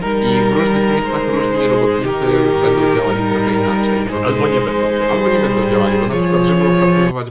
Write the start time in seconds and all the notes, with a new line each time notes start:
0.00 G3 D#4 A#4
1.01 G#3 C5
1.54 G#4
2.03 D#3 G4 A#4
3.03 G3 A#4
4.07 G#3 G#4 C5
5.09 G3
6.10 F3 F4 C#5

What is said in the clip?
I w różnych miejscach różni robotnicy będą działali trochę inaczej. Trochę Albo nie będą działać. Albo nie będą działali, bo na przykład, żeby opracowywać